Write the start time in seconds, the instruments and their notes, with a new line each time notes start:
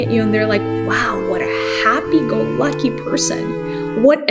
0.00 tuba A2, clarinet C4, viola E4, violin A4
1.01 tuba A3, clarinet E4, viola A4, violin C5
2.00 tuba D3, clarinet F4, violin B4
3.06 tuba E3, clarinet E4, viola G#4
3.57 clarinet D4